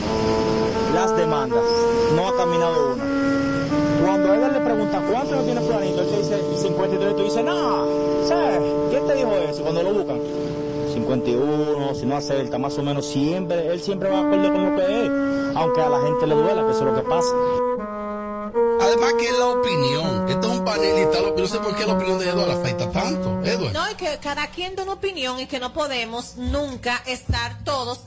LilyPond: \new Staff \with { instrumentName = "bassoon" } { \time 4/4 \tempo 4 = 81 a,4 a4 ais4 b4 | cis'4 d'2 d4~ | d1~ | d1~ |
d2. d'4 | cis'4 b4 a4 b4 | gis4 ais4 b4 fis4 | dis4 gis8 fis8 f4 fis4 | }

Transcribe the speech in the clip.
las demandas, no ha caminado una. Cuando a Edward le pregunta cuánto no tiene fulanito, él te dice 53 y tú dices, no, ¿sabes? ¿Quién te dijo eso? Y cuando lo buscan, 51, si no acerta, más o menos siempre, él siempre va acorde con lo que es, aunque a la gente le duela, que eso es lo que pasa. Además que es la opinión. Esto es un panel y está la, no sé por qué la opinión de Edward afecta tanto. Edward. No, y que cada quien da una opinión y que no podemos nunca estar todos